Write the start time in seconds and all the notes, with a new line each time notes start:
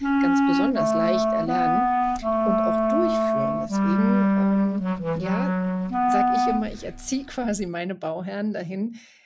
0.00 C#4
0.72 A3
1.45 B3
2.21 A3
3.68 G3
4.79 F#3
4.98 E3
5.18 F#3
5.90 B3